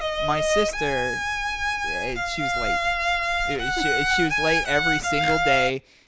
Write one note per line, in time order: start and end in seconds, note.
0.00 0.71 D#5
0.72 2.15 G#5
2.15 3.57 F5
3.58 4.29 F#5
4.29 4.65 G#5
4.65 5.00 F#5
5.03 5.70 F5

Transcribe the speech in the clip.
My sister, eh, she was late. It- she, she was late every single day,